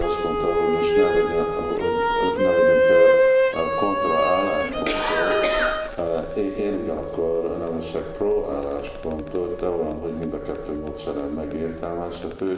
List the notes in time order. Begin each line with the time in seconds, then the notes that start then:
0.01 G#4
1.80 A#4
2.36 C5
3.53 C#5
4.72 D#5
5.87 C#5